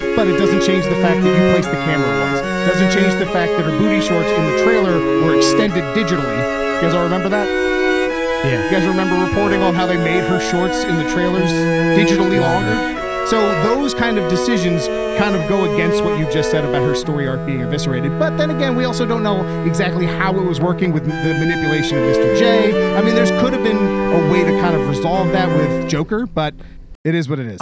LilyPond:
<<
  \new Staff \with { instrumentName = "violin" } { \time 4/4 \tempo 4 = 74 cis''4. dis''8 f''4 fis''4 | dis''2 cis''4 e''4~ | e''4 fis''4 gis''2 | fis''2 gis''4 fis''4 |
e''4 dis''2.~ | dis''4 e''2.~ | e''2 g''4 c''4 | d''4 b'2 c''4 | }
  \new Staff \with { instrumentName = "violin" } { \time 4/4 gis'4 ais'8 c''8 cis''2~ | cis''4 c''4 gis'4 cis''4~ | cis''4 b'2 cis''4~ | cis''4 b'2. |
cis''4 b'2.~ | b'1~ | b'2. a'4~ | a'4 g'2. | }
  \new Staff \with { instrumentName = "viola" } { \time 4/4 f'4 fis'4 gis'4 ais'4 | gis'8 dis'8 gis'8 fis'8 e'4 gis'4~ | gis'4 fis'4 e'2~ | e'4 dis'4 e'4. dis'8 |
fis'2. gis'4 | a'8 fis'8 gis'2.~ | gis'2 e'2 | d'2. c'4 | }
  \new Staff \with { instrumentName = "cello" } { \time 4/4 cis'4 fis4 cis4 fis4 | gis2 cis4 cis'4~ | cis'4 dis'4 e'8 dis'8 cis'8 b8 | a4 b4 e4 b4 |
ais4 b4 a4 gis4 | b4 e2.~ | e2. a8 g8 | fis4 g2 e4 | }
>>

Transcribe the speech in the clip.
But it doesn't change the fact that you placed the camera it was. Doesn't change the fact that her booty shorts in the trailer were extended digitally. You guys all remember that? Yeah. You guys remember reporting on how they made her shorts in the trailers digitally longer? Longer. So those kind of decisions kind of go against what you just said about her story arc being eviscerated. But then again, we also don't know exactly how it was working with the manipulation of Mr. J. I mean, there's could have been a way to kind of resolve that with Joker, but it is what it is.